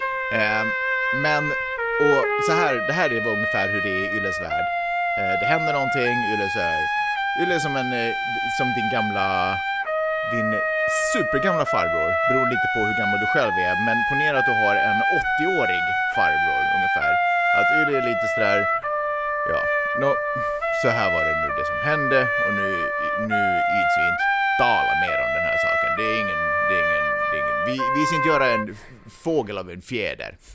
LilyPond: \new Staff \with { instrumentName = "trumpet" } { \time 4/4 \tempo 4 = 67 c''2 ais'8 gis'8 dis''4~ | dis''4 f''4.~ f''16 gis''4~ gis''16 | g''2. dis''4~ | dis''4 e''4 fis''4 gis''4 |
g''4 fis''4 g''4 f''4 | e''4 d''2 e''4 | d''2 f''4 g''4 | e''4 d''2 c''4 | }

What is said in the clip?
Eh, men och så här, det här är ungefär hur det är i Ylles värld. Eh, det händer någonting, Yle här. Yle är som, en, eh, som din gamla, din supergamla farbror, beror lite på hur gammal du själv är, men ponera att du har en 80-årig farbror ungefär. Att Yle är lite sådär, ja, no, så här var det nu det som hände och nu, nu ids vi inte tala mer om den här saken. Det är ingen, det är ingen, det är ingen vi, vi ska inte göra en fågel av en fjäder,